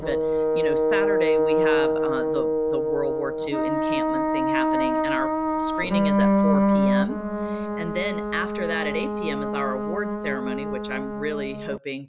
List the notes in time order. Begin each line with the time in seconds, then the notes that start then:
0.00 D#3
3.50 D#4
5.89 G3
7.06 G#3